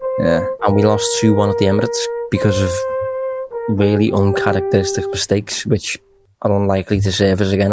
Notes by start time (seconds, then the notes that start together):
0.00 C5
0.59 A#4
2.33 C5
3.51 A#4
3.77 G#4
4.06 G4